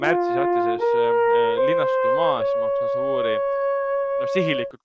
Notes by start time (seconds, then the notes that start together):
0.01 F4
0.79 A#4
1.56 C5
2.36 C#5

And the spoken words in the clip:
märtsis Artises äh, linnastuma, siis ma hakkasin Aznavouri noh, sihilikult